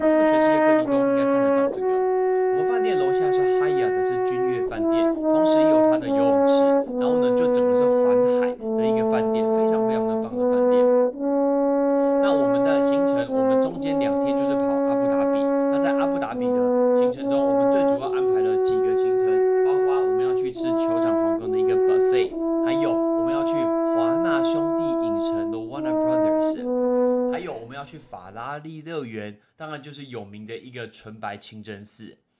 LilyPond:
\new Staff \with { instrumentName = "horn" } { \time 4/4 \tempo 4 = 70 dis'4 cis'4 fis'2~ | fis'4. e'8 dis'4 cis'4 | b2 a2 | b4 cis'2~ cis'8 c'8 |
cis'2. b4 | cis'4 fis'2. | e'4 fis'4 e'2~ | e'2 dis'4 b4 | }